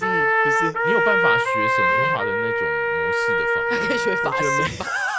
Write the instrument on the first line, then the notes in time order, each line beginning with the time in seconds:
trumpet
0.01 A4
0.74 A#4
1.45 C5
2.19 A#4
4.31 C5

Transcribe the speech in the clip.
嗯， 就是你有办法学沈春华的那种模式的方法， 可以学发型，